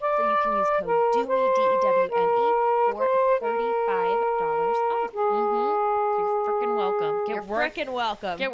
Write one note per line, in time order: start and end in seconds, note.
0.00 0.83 D5
0.83 1.26 A#4
1.26 2.09 C5
2.09 2.94 A#4
2.98 3.40 C5
3.40 5.10 A#4
5.13 7.47 G#4